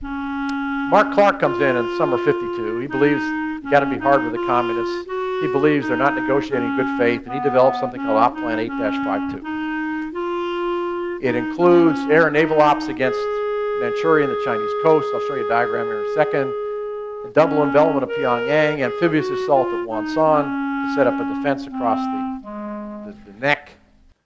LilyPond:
\new Staff \with { instrumentName = "clarinet" } { \time 4/4 \tempo 4 = 83 cis'2 f'2 | dis'4 cis'8 dis'8 f'4 fis'4 | dis'4 cis'4 b4 cis'8 dis'8 | cis'4 dis'4 f'4. dis'8 |
cis'4 dis'4 gis'2~ | gis'1 | cis'4 ais'4 gis'8 fis'8 f'8 dis'8 | cis'2 c'4 gis4 | }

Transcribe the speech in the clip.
Mark Clark comes in in summer 52. He believes you got to be hard with the communists. He believes they're not negotiating in good faith, and he develops something called Op Plan 8 52. It includes air and naval ops against Manchuria and the Chinese coast. I'll show you a diagram here in a second a double envelopment of Pyongyang, amphibious assault at Wonsan to set up a defense across the, the, the neck.